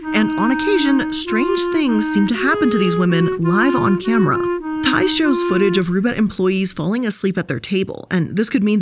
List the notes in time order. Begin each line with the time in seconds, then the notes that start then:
0.00 D#4
1.24 F4
1.83 D#4
2.33 F#4
2.46 G#4
3.06 F#4
3.41 F4
4.01 F#4
4.31 F4
4.59 D#4
5.21 F4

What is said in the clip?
And on occasion, strange things seem to happen to these women live on camera. Ty shows footage of Roobet employees falling asleep at their table, and this could mean